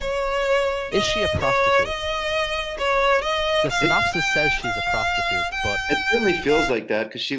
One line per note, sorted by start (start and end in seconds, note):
0.00 0.91 C#5
0.91 1.37 D#5
1.41 1.85 C#5
1.85 2.77 D#5
2.78 3.21 C#5
3.21 3.67 D#5
3.69 4.13 F5
4.13 4.59 G5
4.62 5.51 F5
5.51 6.43 G5
6.48 6.71 F5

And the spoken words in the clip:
Is she a prostitute? The synopsis it, says she's a prostitute, but it certainly feels like that because she